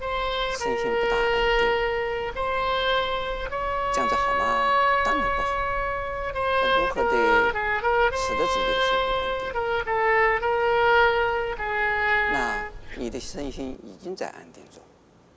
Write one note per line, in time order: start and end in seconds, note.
0.00 0.58 C5
0.59 2.32 A#4
2.35 3.50 C5
3.50 6.34 C#5
6.34 6.92 C5
6.95 7.53 A#4
7.53 7.82 G#4
7.82 8.11 A#4
8.11 9.54 C5
9.54 9.83 A#4
9.86 10.40 A4
10.40 11.56 A#4
11.58 12.73 G#4